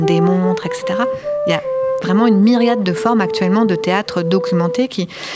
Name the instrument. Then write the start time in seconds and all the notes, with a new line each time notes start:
horn
0.00 G4
0.40 A4
0.62 B4
0.80 C5
1.22 D5
1.62 C5
2.02 A4
2.44 B4
2.83 A4
4.06 B4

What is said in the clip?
démontre, etc. Vraiment une myriade de formes actuellement de théâtre documenté qui,